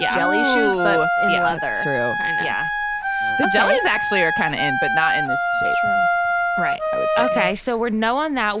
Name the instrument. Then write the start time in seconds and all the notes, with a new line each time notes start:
clarinet
0.00 F#5
0.76 F5
1.56 G#5
3.02 G5
3.76 G#5
4.56 G5
5.26 F5
6.77 D#5